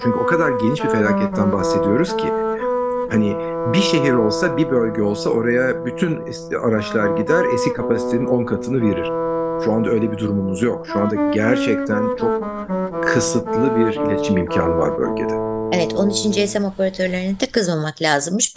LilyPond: \new Staff \with { instrumentName = "bassoon" } { \time 4/4 \tempo 4 = 116 b4. a8 g8 fis8 e4 | a4 b4 e2~ | e1~ | e4 gis8 e8 b4 b,4~ |
b,4 e2.~ | e4 e'8 d'8 cis'4 b8 a8 | gis8 fis8 e4 a4 d4 | e4 a,2. | }